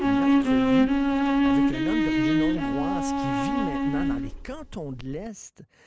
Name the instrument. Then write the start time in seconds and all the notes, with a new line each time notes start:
viola
0.00 C#4
0.45 C4
0.87 C#4
1.72 D#4
2.58 C#4